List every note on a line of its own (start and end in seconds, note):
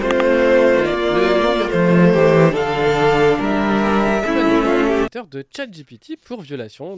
0.00 0.85 A3
0.00 0.84 C4
0.00 2.12 F4
0.00 0.85 C5
0.84 1.68 A#3
0.84 1.69 A#3
0.84 1.69 D5
1.68 2.14 F3
1.68 2.51 A3
1.68 2.54 C5
2.12 2.54 E3
2.12 2.52 G4
2.51 3.39 D3
2.51 4.20 D4
2.51 3.36 A4
2.51 3.40 F5
3.39 4.23 G3
3.39 4.23 A#4
3.39 5.08 E5
4.24 5.08 A3
4.24 5.08 C#4
4.24 4.65 E4
4.65 4.86 F4
4.87 5.08 G4